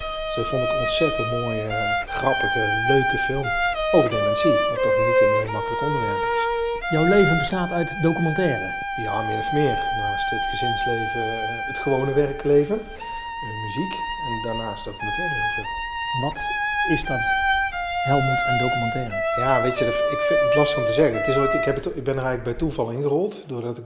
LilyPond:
\new Staff \with { instrumentName = "violin" } { \time 4/4 \tempo 4 = 88 dis''2~ dis''8 f''8 g''4~ | g''4 f''8 dis''8 d''4 c''4 | ais'2 f''4 g''4~ | g''1~ |
g''2. ais''4~ | ais''2 gis''4 ais''4 | gis''4 g''4 f''2 | e''4 d''2 e''4 | }